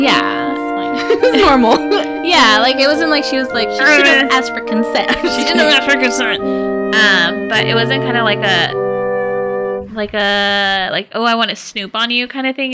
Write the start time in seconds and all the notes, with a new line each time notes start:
0.00 D4 F4 A#4 F5
1.19 D#4 G5
1.75 D4
2.33 C4 C5
2.92 A#3
3.49 G#3 F5
4.06 A#3 A#4
4.64 D4 D#5
5.21 B3 G#4 F5
5.81 G4
6.37 G3 C4 D#5
7.52 C3 A3 F#4
8.68 G3 B3 G4 D5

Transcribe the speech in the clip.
Yeah. That's fine. it's normal. yeah, like it wasn't like she was like She should have "Uh." asked for consent. she didn't ask for consent. Um, but it wasn't kind of like a like a like oh I want to snoop on you kind of thing.